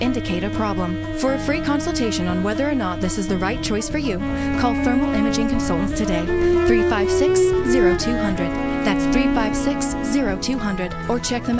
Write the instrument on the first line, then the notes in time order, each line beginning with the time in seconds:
viola
0.00 D#4
4.18 C#4
5.90 D#4
6.25 F4
6.94 F#4
7.64 F4
7.99 D#4
8.36 C#4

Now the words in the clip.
indicate a problem. For a free consultation on whether or not this is the right choice for you, call Thermal Imaging Consultants today, 356 0200. That's 356 0200, or check them